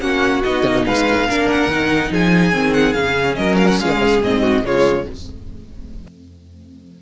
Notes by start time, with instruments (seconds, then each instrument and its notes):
0.00 cello A#3, viola C#4, violin F#4 F#5
0.43 cello B3, viola D#4, violin D#5
0.63 cello A#3
0.85 cello G#3, violin B4 F5
1.27 cello A#3, viola D4, violin A#4
1.49 violin F#5
1.68 cello D#3, viola D#4
2.11 cello F3, violin G#4 G#5
2.52 cello D#3, viola C4
2.73 violin F#5
2.92 cello C#3, viola C#4, violin F5
3.35 cello F#3, violin A#4 D#5
3.57 violin F5
3.67 violin F#5
3.80 cello G#3, violin G#4 F5
4.22 cello G#2, viola C4, violin D#5
4.41 violin F#4
4.64 cello C#3, viola G#3, violin F4 C#5